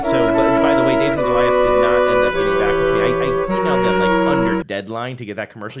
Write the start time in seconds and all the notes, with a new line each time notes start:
0.00 C#4 E4 A#4 E5
0.33 A4
0.59 A#4
1.14 B3 F#4 B4 D5
2.32 E3 G4 C#5
3.46 F#3 F#4 A#4
4.05 E4